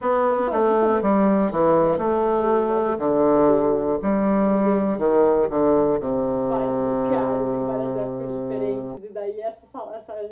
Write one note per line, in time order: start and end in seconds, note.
0.00 0.50 B3
0.51 1.01 A3
1.02 1.51 G3
1.51 1.97 E3
1.97 2.97 A3
2.98 3.98 D3
4.02 4.98 G3
4.98 5.48 D#3
5.49 5.99 D3
6.00 8.97 C3